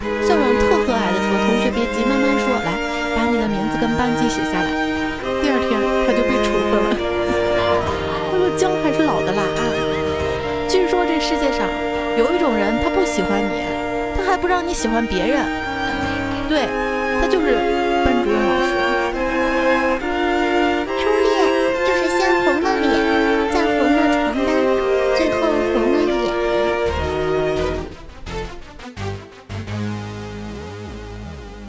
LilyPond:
<<
  \new Staff \with { instrumentName = "violin" } { \time 4/4 \tempo 4 = 69 b'4 dis''4 f''2 | g''2 dis''2 | d''4 dis''2. | f''1~ |
f''4 g''2 gis''4 | f''4 g''4 gis''4 f''4 | ais''4 a''4 g''4 f''4 | dis''2 d''4 dis''4 | }
  \new Staff \with { instrumentName = "violin" } { \time 4/4 gis'4 ais'4 c''4 ais'4~ | ais'2 c''2 | ais'1~ | ais'1~ |
ais'2. gis'4~ | gis'4 cis''4 c''4 ais'4 | c''2 a'4. ais'8 | c''2 ais'2 | }
  \new Staff \with { instrumentName = "viola" } { \time 4/4 dis'2. d'4 | dis'2 g'4 f'4~ | f'4 g'2. | d'1~ |
d'4 dis'2. | f'2 e'4 f'4 | g'4 f'4 e'4 d'4 | g'4 f'2 fis'4 | }
  \new Staff \with { instrumentName = "cello" } { \time 4/4 gis4 g4 gis4 ais4 | dis4 dis'4 c'4 gis4 | ais4 dis2. | ais1~ |
ais4 dis'4 cis'4 c'4 | cis'4 c'8 ais8 c'4 d'4 | e'4 f'4 cis'4 d'4 | c'8 ais8 a4 ais4 dis4 | }
>>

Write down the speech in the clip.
校长特和蔼的说，同学别急，慢慢说，来把你的名字跟班级写下来。第二天他就被处分了。他说姜还是老的辣啊。据说这世界上有一种人，他不喜欢你，他还不让你喜欢别人。对，他就是班主任老师。初恋就是先红了脸，再红了床单，最后红了眼。